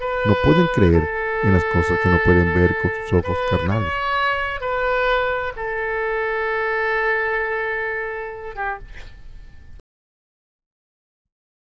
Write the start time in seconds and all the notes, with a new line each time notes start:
0.00 B4
0.93 A4
3.23 B4
3.70 C#5
4.60 B4
5.56 A4
8.55 G4